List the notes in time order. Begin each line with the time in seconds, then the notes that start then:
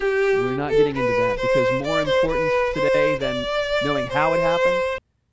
0.00 G4
0.69 A4
0.95 B4
1.37 C5
1.84 D5
2.05 C5
2.29 B4
2.73 C5
3.20 D5
4.09 C5